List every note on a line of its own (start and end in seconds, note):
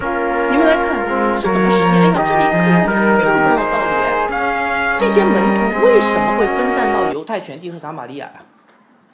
0.00 1.05 A#3
0.00 1.06 C#4
0.00 1.44 F4
0.00 1.42 A#4
1.05 1.41 G#3
1.05 1.43 C4
1.43 1.78 F#3
1.43 2.15 A#3
1.43 2.15 A#4
1.43 2.15 C#5
1.78 2.14 F3
2.15 2.52 D#3
2.15 4.31 D#4
2.15 2.50 G4
2.15 2.87 D#5
2.50 2.85 F3
2.50 2.86 G#4
2.85 3.20 G3
2.85 3.56 A#4
2.85 3.23 A#4
3.22 3.58 D#3
3.22 3.56 G4
3.56 4.28 A#3
3.56 4.99 G#4
3.56 4.28 C5
4.28 4.98 C#4
4.28 5.71 C#4
4.28 5.00 F5
4.98 5.70 G3
4.98 5.70 A#4
4.98 7.13 D#5
5.71 6.43 G#3
5.71 6.43 C4
5.71 6.39 G#4
6.39 7.13 A#3
6.39 7.13 C#4
6.39 7.11 F#4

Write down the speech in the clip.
你们来看是怎么实现？哎呀，这里告诉我们一个非常重要的道理，哎，这些门徒为什么会分散到犹太全地和撒玛利亚呀？